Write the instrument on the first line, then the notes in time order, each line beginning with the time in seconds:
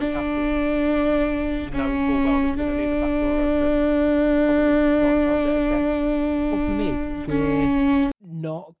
viola
0.00 D4
1.72 C#4
2.57 D4
7.29 C#4